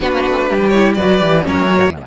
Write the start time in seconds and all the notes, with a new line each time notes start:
0.00 B3 D4 F#4 B4
0.28 A3
0.48 G3 G4
0.68 E4 C#5
0.94 F#3 F#4 B4 D5
1.18 E3 G4
1.42 F#3 C#4 A#4 C#5
1.68 F#4